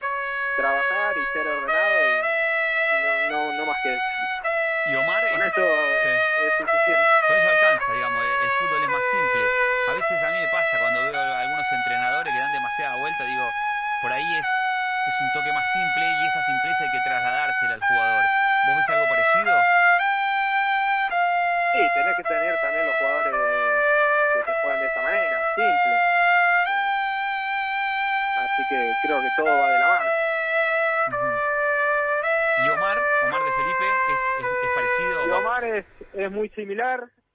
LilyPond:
\new Staff \with { instrumentName = "trumpet" } { \time 4/4 \tempo 4 = 54 cis''4. dis''8 e''4 fis''4 | e''4 dis''4 e''8 dis''8 cis''4 | b'4 e''4 fis''4 gis''4~ | gis''4 fis''2. |
g''4 e''8 f''8 g''4 f''4 | e''4 d''4 e''4 f''4 | g''2~ g''8 f''8 e''4 | d''4 e''8 d''8 c''4 b'4 | }